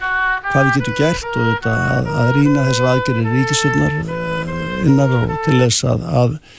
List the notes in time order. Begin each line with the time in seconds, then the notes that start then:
0.00 F#4
0.43 G4
0.79 B4
1.21 A#4
1.61 F#4
2.04 A#4
2.44 B4
3.23 A4
4.07 B4
4.46 C5
4.87 A#4
5.27 A4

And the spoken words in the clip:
hvað við getum gert og þetta, að, að rýna þessar aðgerir ríkistjórnar innar og til þess að, að